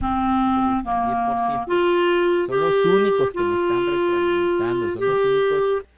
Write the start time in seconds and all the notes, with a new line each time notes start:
0.01 C4
0.84 A#3
1.67 F4
2.48 G4
3.33 F4
4.98 G4